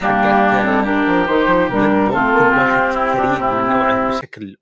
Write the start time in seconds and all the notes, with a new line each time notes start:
0.00 G3 A#3 D4 G4
0.63 C4 A4
0.83 D4 G4 A#4
1.06 F3
1.26 D#3 D#4 C5
1.47 F3
1.69 G3 D4 A#4
2.11 A3 C4 F4 A4
2.32 A#3
2.50 C4 G4
2.93 E4
3.17 D4
3.36 C3 E4
3.79 C4